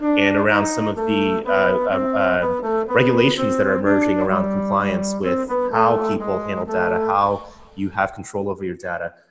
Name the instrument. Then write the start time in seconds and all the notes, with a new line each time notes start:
bassoon
0.00 D4
0.47 D#4
0.95 A3
1.44 B3
1.89 C4
2.40 B3
2.61 A3
2.87 B3
3.36 C4
3.83 D4
4.29 G3
5.23 C4
5.47 B3
5.70 A3
6.18 G#3
6.66 A3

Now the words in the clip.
and around some of the uh, uh, uh regulations that are emerging around compliance with how people handle data, how you have control over your data.